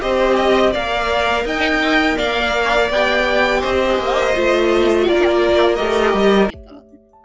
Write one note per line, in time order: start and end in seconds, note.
0.00 0.74 C4
0.00 0.72 G4
0.00 0.35 C5
0.00 0.73 D#5
0.35 0.71 D#5
0.71 1.44 A#3
0.71 2.92 A#4
0.71 1.44 D5
0.71 1.46 F5
1.44 2.16 D#4
1.44 2.16 D#5
1.44 2.17 G5
2.17 2.89 A#3
2.17 3.60 D5
2.17 2.90 F5
2.89 3.62 B3
2.89 4.34 G4
2.89 3.62 G5
3.60 3.98 C4
3.60 5.04 C5
3.60 5.06 D#5
3.98 4.34 A#3
4.34 5.07 A3
4.34 5.76 F4
5.07 5.79 A#3
5.07 6.50 A#4
5.07 5.75 D5
5.75 6.13 A3
5.75 6.48 G4
5.75 6.47 D#5
6.13 6.49 G3